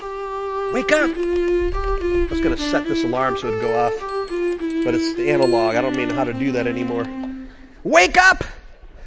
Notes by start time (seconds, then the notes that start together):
0.00 G4
0.99 E4
1.15 F4
1.73 G4
2.00 F4
2.29 E4
2.57 D4
2.84 E4
3.15 G4
3.42 A4
3.99 G4
4.30 F4
4.59 E4
5.15 F4
5.71 D4
6.30 C4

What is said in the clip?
Wake up. I was going to set this alarm so it would go off, but it's analog. I don't mean how to do that anymore. Wake up.